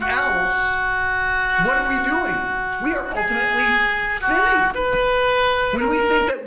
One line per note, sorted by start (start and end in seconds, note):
0.00 3.15 F#4
3.15 4.20 G#4
4.21 4.73 F#4
4.74 5.79 B4
5.79 6.31 A#4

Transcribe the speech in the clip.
else, what are we doing? We are ultimately sinning. When we think that